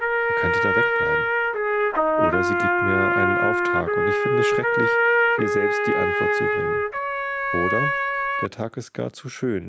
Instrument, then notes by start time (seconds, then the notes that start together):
trumpet
0.00 A#4
1.54 G#4
1.96 D#4
2.31 F4
3.86 G#4
4.62 A#4
5.37 G#4
6.92 C#5